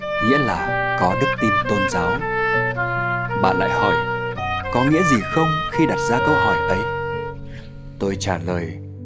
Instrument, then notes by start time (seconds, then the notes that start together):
oboe
0.00 D5
0.55 G4
1.09 C5
1.37 D5
1.64 C5
1.91 A#4
2.19 A4
2.75 F4
3.29 A#4
4.35 D#5
4.63 C5
4.91 D5
5.19 D#5
5.72 A#4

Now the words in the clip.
nghĩa là có đức tin tôn giáo. Bạn lại hỏi, có nghĩa gì không khi đặt ra câu hỏi ấy? Tôi trả lời,